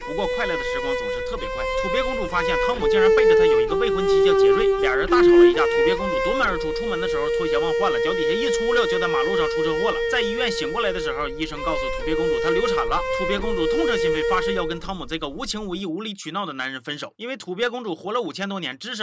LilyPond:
\new Staff \with { instrumentName = "viola" } { \time 4/4 \tempo 4 = 130 b'2. c''4~ | c''4 b'4 a'2 | g'2. f'4 | ais'4 c''4 ais'2~ |
ais'1~ | ais'1~ | ais'4 c''4 ais'2 | c''4 ais'2. | }